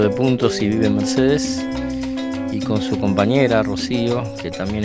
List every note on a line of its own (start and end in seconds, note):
0.00 0.38 B3
0.38 0.75 G3
0.75 3.90 C4
3.92 4.71 C#4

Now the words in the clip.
de puntos y vive en Mercedes. Y con su compañera Rocío, que también